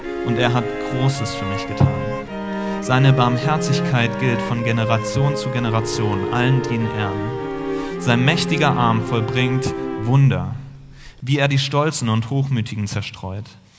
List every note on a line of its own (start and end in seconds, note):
0.00 0.57 C#4
0.00 0.57 F4
0.00 1.14 G#4
0.00 2.29 F5
0.57 1.13 C4
0.57 1.14 D#4
1.14 1.68 A#3
1.14 2.27 C#4
1.14 1.68 C#5
1.68 2.25 G#3
1.68 2.25 C5
2.25 2.85 G3
2.25 5.65 D#4
2.25 2.82 A#4
2.25 3.96 D#5
2.84 3.41 D#3
2.84 3.38 G4
3.38 3.96 F3
3.38 3.95 G#4
3.96 4.52 G3
3.96 4.54 A#4
3.96 4.53 C#5
4.54 5.64 G#3
4.54 5.67 C5
4.54 5.11 C5
5.11 6.79 G#4
5.64 6.77 D3
5.64 6.78 F4
5.64 7.93 A#4
6.78 7.90 D#3
6.78 7.34 D#4
6.78 8.48 G4
7.38 7.94 C#4
7.90 9.03 F3
7.90 10.20 C4
7.90 9.05 G#4
8.49 9.62 F4
9.04 10.17 C3
9.04 10.18 G4
9.62 10.18 E4